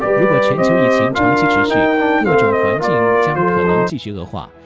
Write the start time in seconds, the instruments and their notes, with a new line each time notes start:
0.00 tuba G3, trombone G4, horn B4, trumpet D5
0.56 tuba C4, horn C5, trumpet D#5
1.11 tuba D4, trombone F4, horn A#4, trumpet F5
1.68 tuba D#4, trombone D#4, trumpet G5
1.97 trombone D4
2.24 tuba A3, trombone C4, horn C5, trumpet F5
2.52 trumpet D#5
2.76 tuba A#3, trombone F4, horn A#4, trumpet D5
3.35 tuba F3, horn A4, trumpet C5
3.66 trombone D#4